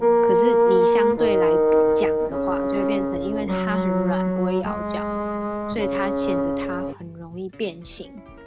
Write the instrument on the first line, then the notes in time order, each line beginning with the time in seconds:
bassoon
0.00 A#3
1.16 D#3
2.29 C#3
3.48 F#3
4.63 G#3
5.76 C#3